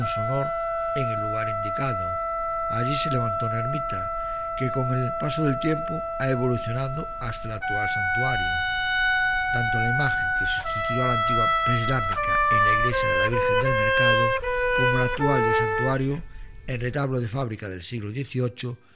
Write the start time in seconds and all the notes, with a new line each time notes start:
0.00 E5
7.61 F#5
10.64 E5
12.16 D5
12.91 C5
13.31 B4
13.64 C5
14.42 B4
15.19 A4